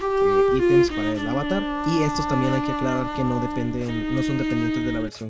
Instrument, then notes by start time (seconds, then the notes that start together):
viola
0.00 G4
0.59 F4
0.89 D#4
1.15 D4
3.88 D#4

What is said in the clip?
eh, ítems para el avatar. Y estos también hay que aclarar que no dependen, no son dependientes de la versión